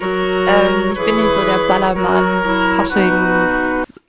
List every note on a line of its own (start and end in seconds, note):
0.00 0.96 F#3
0.00 0.95 F#4
0.00 0.95 A#4
0.00 2.89 C#5
0.95 1.93 E3
0.95 1.93 G#4
0.95 1.91 B4
1.93 2.91 F#3
1.93 2.42 F#4
1.93 2.88 A#4
2.43 2.91 E4
2.88 3.84 B2
2.88 3.84 D#4
2.88 3.84 F#4
2.88 3.84 B4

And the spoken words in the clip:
ähm, ich bin nicht so der Ballermann, Faschings,